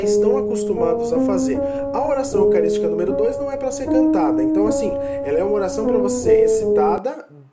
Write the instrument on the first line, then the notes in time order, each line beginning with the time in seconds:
tuba
0.00 G#3
0.76 A#3
1.14 C4
1.53 C#4
2.33 G#3
3.07 C#4
3.86 D#4
4.65 C#4
5.83 B3
6.25 A3
6.61 G#3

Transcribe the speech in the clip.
estão acostumados a fazer. A oração eucarística número 2 não é para ser cantada. Então, assim, ela é uma oração para você ser recitada